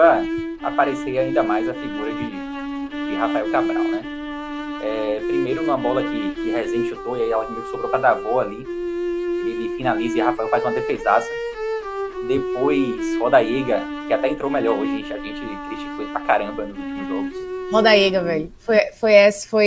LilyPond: \new Staff \with { instrumentName = "viola" } { \time 4/4 \tempo 4 = 104 e'4 d'4 e'4 d'4 | cis'4 d'4 e'4 d'4~ | d'4 f'8 e'8 d'4 e'8 f'8 | g'2. f'4~ |
f'4 e'4 a'4 ais'4 | a'8 g'8 fis'4. e'8 d'4~ | d'4 cis'4 d'2~ | d'4 cis'4 fis'2 | }